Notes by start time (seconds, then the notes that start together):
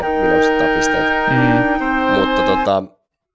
0.00 D#3 D#4 A#4 G5
0.92 D#4
1.35 D4
1.78 C4 C5
2.23 G#5